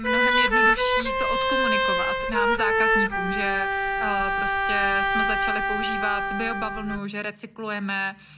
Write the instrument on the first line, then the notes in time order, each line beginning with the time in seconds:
oboe
0.04 B4
0.50 A4
0.76 B4
1.04 C5
2.33 A#4
2.57 A4
3.10 G4